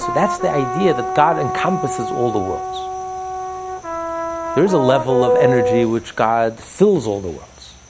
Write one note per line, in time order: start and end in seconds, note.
0.00 0.39 F4
0.39 3.83 F#4
3.83 4.64 E4
4.68 5.06 D#4
5.06 5.87 B3